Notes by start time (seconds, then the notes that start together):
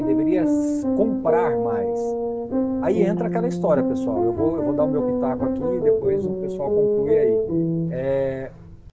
0.00 D#4
0.41 D4
0.82 C4
1.25 A#3
2.51 C4
2.94 F3
3.75 C4
4.15 F4
4.36 E4
4.57 D4
4.77 C4
4.97 B3
5.39 C4
5.60 B3
5.80 A3
6.03 G3
6.21 F#3
6.64 G#3
7.06 A3
7.48 E3